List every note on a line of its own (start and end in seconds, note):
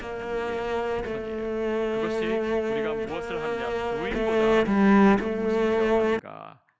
0.00 1.03 A#3
1.04 3.08 A3
3.08 4.11 A#3
4.14 4.66 A3
4.66 5.18 G3
5.19 6.19 A3